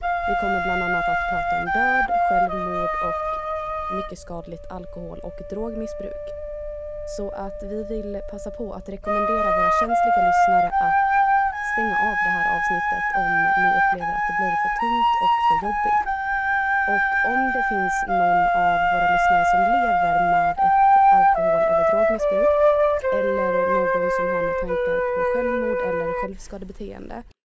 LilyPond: \new Staff \with { instrumentName = "flute" } { \time 4/4 \tempo 4 = 73 f''2 g''8 f''8 dis''4~ | dis''4 d''2.~ | d''2. dis''4 | f''4 g''4 gis''2 |
g''4 gis''4 ais''4 gis''8 g''8~ | g''2 f''2~ | f''4 g''4 e''4 d''4 | c''2 b'2 | }